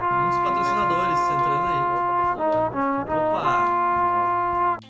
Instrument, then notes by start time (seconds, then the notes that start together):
trombone
0.00 F4
2.37 D#4
2.72 C#4
3.06 D#4
3.43 F4